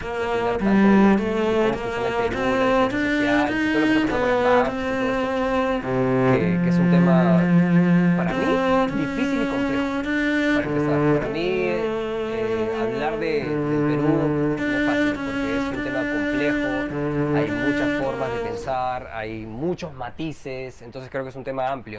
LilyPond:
\new Staff \with { instrumentName = "cello" } { \time 4/4 \tempo 4 = 103 ais4 g4 a4 ais4 | c'4 d'4 dis'4 b4 | c'2 c4 f4~ | f2~ f16 c'4 cis'8.~ |
cis'4~ cis'16 d'4 d4 a8.~ | a2. d4~ | d4 d'4 cis'4 d'4~ | d'4 d4 d'4 ais4 | }